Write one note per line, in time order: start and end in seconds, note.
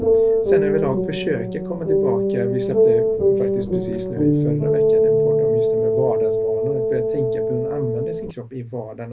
0.00 0.44 A3
0.44 0.91 G3
0.91 1.83 F#3
1.85 2.72 G3
2.72 3.18 A3
3.19 3.65 G3
3.69 4.15 F#3
4.16 4.59 D3
4.59 8.28 A3